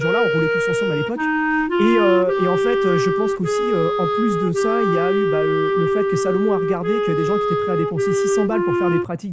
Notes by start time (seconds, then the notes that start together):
0.00 A#4
1.15 D#4
1.68 F4
2.25 G4
3.42 G#4
4.52 G4
6.80 G#4
7.93 G4
8.49 F4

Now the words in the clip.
gens-là, on roulait tous ensemble à l'époque. Et, et, en fait, je pense qu'aussi, en plus de ça, il y a eu bah, le, le, fait que Salomon a regardé qu'il y a des gens qui étaient prêts à dépenser 600 balles pour faire des pratiques